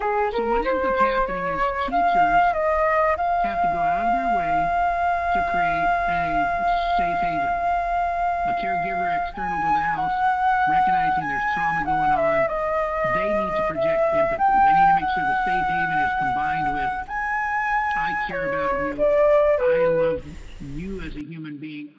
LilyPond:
\new Staff \with { instrumentName = "flute" } { \time 4/4 \tempo 4 = 95 gis'8 ais'8 c''4 cis''4 f''4 | dis''4 f''2.~ | f''1~ | f''2~ f''8. gis''4 fis''16~ |
fis''4.~ fis''16 gis''4 fis''8 e''8 dis''16~ | dis''4.~ dis''16 e''4 g''4 fis''16~ | fis''2. gis''4~ | gis''4 cis''4 d''4 b'4 | }